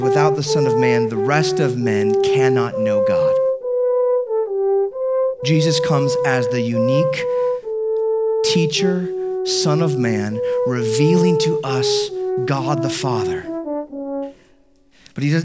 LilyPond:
\new Staff \with { instrumentName = "horn" } { \time 4/4 \tempo 4 = 134 g'4 a'4. g'8 fis'4 | g'2 c''2 | b'4. a'8 g'4 c''4 | b'2. c''4 |
b'4 a'2~ a'8 g'8 | fis'2. b'4 | a'2 gis'4 fis'4 | e'4 fis'4 e'8 d'8 cis'4 | }